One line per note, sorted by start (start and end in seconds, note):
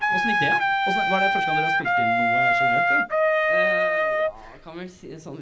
0.00 0.60 G#5
0.60 1.83 G5
1.84 3.08 F5
3.10 4.33 D#5